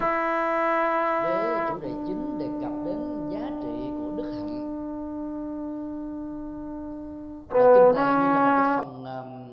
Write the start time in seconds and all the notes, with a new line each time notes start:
0.00 E4
1.76 D4
7.50 B3
7.94 C#4